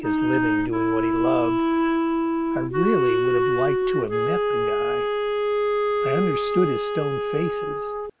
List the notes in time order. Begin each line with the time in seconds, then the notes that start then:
0.00 D#4
0.69 E4
2.70 F#4
4.07 G#4